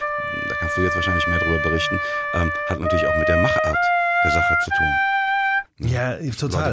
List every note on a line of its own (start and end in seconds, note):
0.00 2.80 D5
2.83 3.72 D#5
3.72 4.66 F5
4.69 5.63 G5